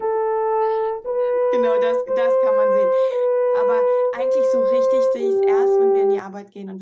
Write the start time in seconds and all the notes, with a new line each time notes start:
0.00 A4
1.04 B4
2.07 C5
3.10 B4
4.16 C5
5.18 G4